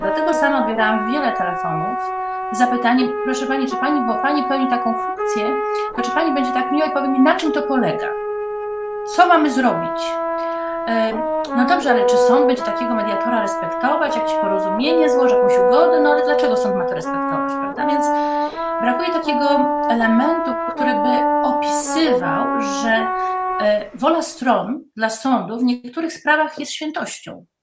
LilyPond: \new Staff \with { instrumentName = "trombone" } { \time 4/4 \tempo 4 = 81 dis'4 fis'2. | gis'4 fis'2 gis'4 | fis'2 gis'2~ | gis'4 e'2 dis'8 cis'8 |
b4 e'2 dis'4 | b2. cis'4 | d'4 e'4 d'4 e'4 | d'4. cis'16 b16 cis'4 fis'4 | }